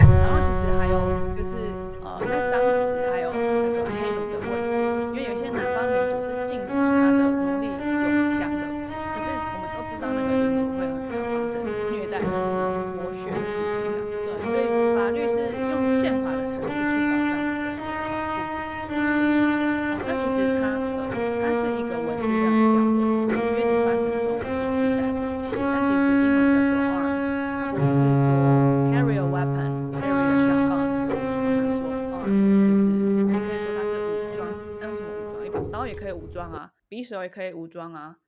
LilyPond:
\new Staff \with { instrumentName = "double bass" } { \time 4/4 \tempo 4 = 54 fis2 b4 ais8 gis8 | ais4 b4 cis'4 d'4 | dis'4 c'4 ais8 gis8 fis4 | gis4 ais4 c'4 d'4 |
dis'4 d'4 c'4 ais4 | a4 ais4 c'4 cis'4~ | cis'4 cis2 cis'4 | c'4 g4 gis2 | }